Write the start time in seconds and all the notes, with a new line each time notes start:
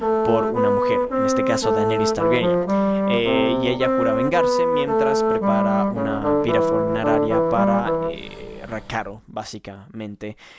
0.00 A3
0.53 B3
1.10 C4
1.61 A3
2.17 E3
2.40 F3
2.66 G3
3.23 C3
3.78 C4
4.32 B3
4.86 A3
5.40 G3
5.94 C#3
6.22 D3
6.45 E3
7.01 D3
7.28 E3
7.55 G3
7.84 E3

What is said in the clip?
por una mujer, en este caso Daenerys Targaryen. Eh, y ella jura vengarse mientras prepara una pira funeraria para eh, Rakaro, básicamente